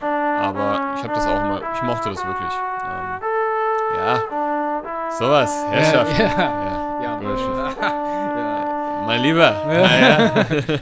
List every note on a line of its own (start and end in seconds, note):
0.01 0.54 D4
0.54 1.07 C#4
1.07 1.60 D4
1.61 2.15 E4
2.16 3.21 F#4
3.21 4.29 A4
4.30 4.83 D4
4.84 5.37 E4
5.38 7.22 D4
7.22 7.76 C4
7.77 9.36 D4
9.36 10.43 D#4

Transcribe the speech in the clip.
aber ich habe das auch immer, ich mochte das wirklich. Ähm, ja, Sowas, Herrschaft. Ja, Ja, ja. Ja, mein, ja. ja. Mein Lieber. Ja.